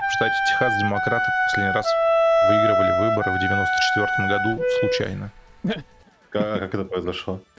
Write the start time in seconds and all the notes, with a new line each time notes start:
0.00 G5
0.93 F#5
1.83 E5
3.19 F#5
4.57 B4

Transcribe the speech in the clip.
В штате Техас демократы последний раз выигрывали выборы в 94 году случайно. Как это произошло?